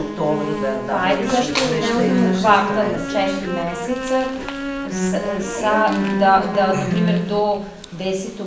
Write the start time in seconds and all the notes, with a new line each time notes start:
0.00 G#3
0.98 C#4
1.24 C4
1.50 A#3
1.70 G#3
1.96 F#3
2.47 G#3
2.94 C#4
3.45 C4
3.67 A#3
3.88 C4
4.44 C#4
4.90 F#3
5.16 G#3
5.40 A#3
5.63 G#3
5.86 G3
6.36 G#3
6.85 F3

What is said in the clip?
oktobru da Pa ajde, zašto ne uzmemo kvartal, četiri meseca, sa, sa, da, da, na primjer, do 10.